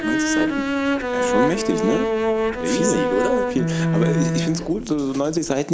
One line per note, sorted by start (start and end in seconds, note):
0.00 0.49 D#4
0.49 1.00 C#4
1.00 1.51 B3
1.52 2.53 A3
2.54 3.55 B3
3.57 4.59 E3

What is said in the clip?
90 Seiten. Ja, schon mächtig, ne? Riesig, oder? Viel. Aber ich, ich finde es gut, so so 90 Seiten,